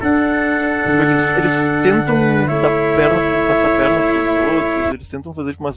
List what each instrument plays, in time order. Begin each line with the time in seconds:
0.00 tuba D4, cello D4, trumpet A4, clarinet F#5
0.85 tuba D3
2.07 trumpet B4
2.46 tuba A3, cello E4, trumpet C#5, clarinet E5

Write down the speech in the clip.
Tipo, eles, eles tentam dar perna, passar perna pros outros, eles tentam fazer tipo, umas